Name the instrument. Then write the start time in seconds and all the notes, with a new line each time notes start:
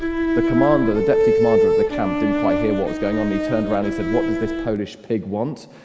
viola
0.00 E4
0.95 A4
1.90 D4
2.86 D#4
3.83 E4